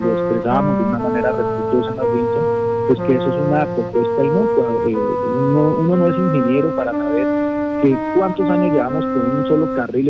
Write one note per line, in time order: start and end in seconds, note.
0.00 0.44 F3
0.49 0.97 G3
0.97 1.95 A3
1.99 2.96 A#3
2.96 3.92 F3
3.92 4.90 A#3
4.92 5.90 B3
5.90 6.89 C4
6.90 7.88 D4
7.88 8.37 D#4
8.37 8.85 D4
8.85 9.83 C4